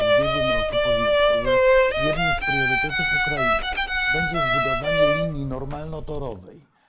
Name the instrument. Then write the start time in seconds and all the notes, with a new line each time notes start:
violin
0.00 D5
0.22 D#5
0.72 D5
1.45 C5
1.91 D#5
2.16 F5
2.40 G5
2.89 F#5
3.37 E5
3.62 F#5
3.76 G5
3.87 F#5
4.34 E5
4.83 D5